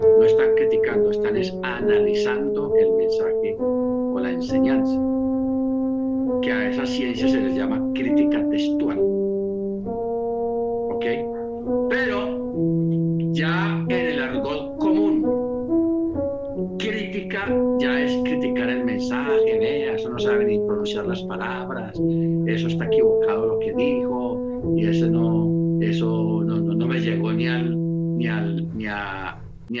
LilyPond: \new Staff \with { instrumentName = "tuba" } { \time 4/4 \tempo 4 = 67 a4 gis8 fis8 gis4 a4 | b4 c'2 b4 | c'4 d'4 g4 ais4~ | ais4 b4 e4. b8 |
cis'8 dis'8 b8 e'8 cis'8 fis4 b8~ | b4. a4 gis4 fis8~ | fis8 e4 a4 b4 e8~ | e1 | }